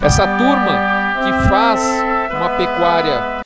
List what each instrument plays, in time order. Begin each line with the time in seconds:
0.00 bassoon G3, clarinet B3, oboe G4, flute D5
1.13 bassoon C4, clarinet C4, flute E5
1.74 oboe A4
2.29 bassoon G#3, clarinet B3, oboe B4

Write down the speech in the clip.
Essa turma que faz uma pecuária